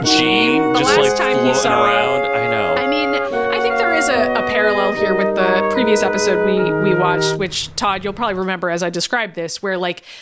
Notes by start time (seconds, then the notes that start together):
0.00 D#4 F#4 A#4 F#5
0.84 G#3 G#4 C5
1.63 C#4 C#5 F5
3.30 A#3 F#4 F#5
3.70 F5
4.10 B3 D#5
4.53 G#4 B4
4.94 G3 D#4 A#4
5.38 C#5
5.74 G#3 B4
6.16 G#4
6.57 D#3 A#4
7.00 G4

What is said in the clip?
Jean. Gene the just last like time floating he saw around. I know. I mean, I think there is a, a parallel here with the previous episode we we watched, which Todd, you'll probably remember as I described this, where like